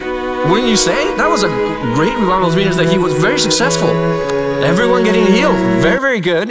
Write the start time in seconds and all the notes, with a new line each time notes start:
0.00 B3 D#4 F#4 B4
0.60 A#3
1.17 G#3 G#4
1.80 A#4
2.37 E3 F#4
2.43 B4
3.00 D#3
3.59 E3 G#4 C#5
4.22 C#3
4.78 F#3 F#4 A#4
5.39 E4